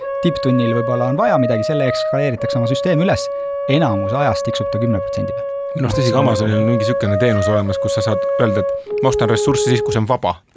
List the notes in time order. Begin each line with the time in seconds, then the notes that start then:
0.00 C#5
1.19 D#5
2.37 C#5
5.89 C5
6.50 C#5
7.04 D#5
7.65 C#5
8.86 G#4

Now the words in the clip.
tipptunnil võib-olla on vaja midagi, selle eskaleeritakse oma süsteem üles, enamus ajast tiksub ta kümne protsendi peal minu arust isegi Amazonil on mingi niisugune teenus olemas, kus sa saad öelda, et ma ostan ressurssi siis, kui see on vaba.